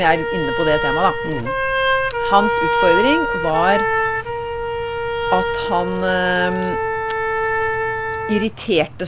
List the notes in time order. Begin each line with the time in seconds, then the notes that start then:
0.01 A#4
1.44 C5
2.12 A#4
3.53 A4
4.24 A#4
6.36 A4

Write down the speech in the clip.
vi er inne på det temaet, da. Mm. Hans utfordring var at han eh, irriterte